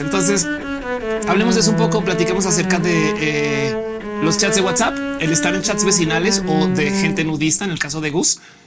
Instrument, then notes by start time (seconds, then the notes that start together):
cello
0.00 C#4
0.41 D4
0.62 C#4
0.82 B3
1.01 A3
1.21 G#3
1.39 F#3
1.59 E3
2.01 A3
2.42 G#3
2.61 F#3
2.80 G#3
3.20 A3
4.02 G#3
4.40 A3
4.60 B3
4.82 C#4
5.22 D4
5.63 G#3
6.04 A3
6.22 G3
6.41 F#3
6.81 G3